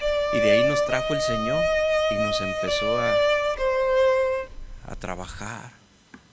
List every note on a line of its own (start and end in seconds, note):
0.00 0.88 D5
0.88 2.67 D#5
2.67 3.56 D5
3.57 4.47 C5